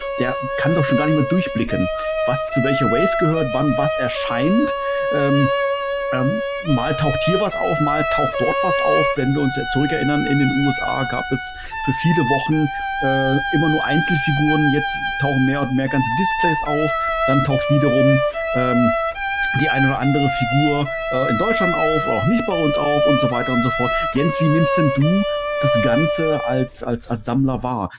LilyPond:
\new Staff \with { instrumentName = "violin" } { \time 4/4 \tempo 4 = 72 cis''2 dis''4 e''4 | dis''4 cis''2. | dis''4 e''4 cis''4 fis''4~ | fis''2 a''4 g''4~ |
g''2. a''4 | e''4 d''4 e''4 g''4 | f''4 e''2 d''4 | e''4 cis''4 d''2 | }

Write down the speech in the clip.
der kann doch schon gar nicht mehr durchblicken, was zu welcher Wave gehört, wann was erscheint. Ähm, ähm, mal taucht hier was auf, mal taucht dort was auf. Wenn wir uns zurückerinnern, in den USA gab es für viele Wochen äh, immer nur Einzelfiguren. Jetzt tauchen mehr und mehr ganze Displays auf. Dann taucht wiederum ähm, die eine oder andere Figur äh, in Deutschland auf, auch nicht bei uns auf und so weiter und so fort. Jens, wie nimmst denn du das Ganze als als als Sammler wahr?